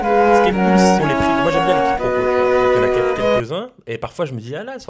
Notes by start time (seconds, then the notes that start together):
0.00 G#3 G#4 B4 F5
0.49 F#3 C#4 A#4 F#5
0.99 C#4 E4 C#5 G#5
1.49 A#3 C#4 F#5
1.98 B3 F#4 B4 D#5
2.92 A#3
3.17 G#3 B4 D#5